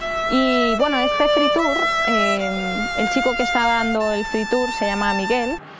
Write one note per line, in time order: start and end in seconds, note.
0.00 0.79 E5
0.79 1.59 D5
1.59 2.39 E5
2.39 3.99 F5
4.00 5.59 A5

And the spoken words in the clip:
Y bueno, este free tour, eh, el chico que estaba dando el free tour se llama Miguel,